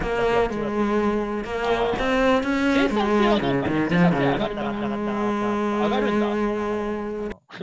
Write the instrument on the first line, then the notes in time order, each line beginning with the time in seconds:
cello
0.02 A#3
0.50 G#3
1.44 A#3
1.98 C4
2.43 C#4
2.90 G#3
3.40 C#3
3.67 D#3
3.90 F3
4.12 C#3
4.38 G#3